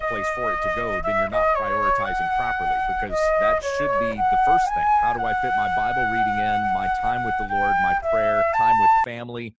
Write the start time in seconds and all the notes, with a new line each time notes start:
0.00 D#5
1.03 E5
1.31 D#5
1.54 C#5
2.04 F#5
3.08 D#5
3.62 C#5
4.15 F#5
4.66 G#5
5.16 F#5
7.49 G5
8.01 E5
8.53 A5